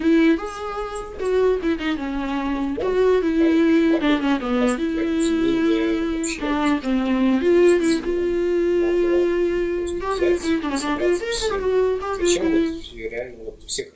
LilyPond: \new Staff \with { instrumentName = "viola" } { \time 4/4 \tempo 4 = 150 e'4 gis'2 fis'4 | e'8 dis'8 cis'2 fis'4 | e'2 d'8 cis'8 b4 | e'1 |
d'4 c'4. f'4 e'8 | f'1~ | f'4 g'8 f'8 e'8 d'16 cis'16 d'8 f'8 | ais'8 a'16 g'16 fis'4 g'8 f'8 e'4 | }